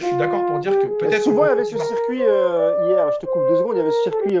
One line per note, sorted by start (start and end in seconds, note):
0.01 0.65 F4
0.65 0.85 G4
0.85 1.72 G#4
1.72 2.15 A#4
2.17 2.55 C5
2.55 3.20 D5
3.24 3.67 C5
3.67 4.09 A#4
4.09 4.20 A4
4.20 4.29 G4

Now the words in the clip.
je suis d'accord pour dire que peut-être. Souvent, il y avait ce circuit euh, hier, je te coupe deux secondes, il y avait ce circuit